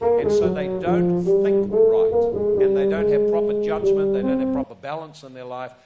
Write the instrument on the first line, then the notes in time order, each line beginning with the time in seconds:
tuba
0.01 A#3
0.23 G#3
0.42 F#3
0.85 F3
1.24 G3
1.71 A3
2.11 A#3
2.34 G#3
2.56 G3
2.96 G#3
3.81 G3
4.22 C4